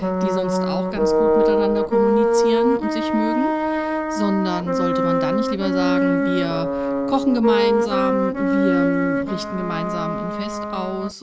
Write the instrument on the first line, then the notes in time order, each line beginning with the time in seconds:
bassoon
0.00 F#3
0.95 D#3
1.90 A#3
2.79 D#4
4.65 C4
5.58 C#4
6.48 C#3
7.41 A#3
7.88 C4
8.33 C#4
9.26 G#3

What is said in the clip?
die sonst auch ganz gut miteinander kommunizieren und sich mögen, sondern sollte man dann nicht lieber sagen, wir kochen gemeinsam, wir richten gemeinsam ein Fest aus